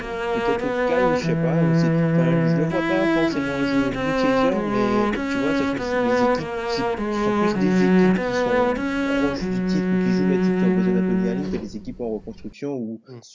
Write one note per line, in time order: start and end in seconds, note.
0.00 0.60 A#3
0.60 1.20 B3
1.22 2.70 E3
2.70 3.31 E4
3.31 3.92 C#4
3.94 4.52 C4
4.52 5.13 G#3
5.15 5.76 C#4
5.77 6.38 B3
6.38 6.98 A#3
6.98 7.55 G#3
7.55 8.15 F#3
8.17 8.76 B3
8.76 9.36 C#4
9.41 11.53 F#3